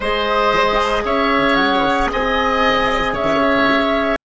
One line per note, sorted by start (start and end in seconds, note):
0.00 1.04 G#3
0.00 4.16 G#4
0.00 1.02 C5
0.00 1.05 D#5
1.04 2.09 C#4
1.04 2.10 C#5
1.04 1.55 E5
1.55 2.07 F#5
2.11 3.16 C4
2.11 3.13 D#5
2.11 3.15 G#5
3.13 4.16 C#4
3.13 4.16 C#5
3.13 4.16 E5